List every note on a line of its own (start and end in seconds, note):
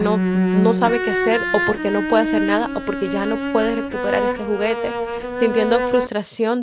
0.00 0.85 F#3
0.88 1.30 F#4
1.30 1.74 F4
1.75 2.60 D#4
2.60 3.91 C#4
3.92 4.35 B3
4.35 5.21 A#3
5.21 6.07 B3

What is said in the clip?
no, no sabe qué hacer o porque no puede hacer nada o porque ya no puede recuperar ese juguete, sintiendo frustración,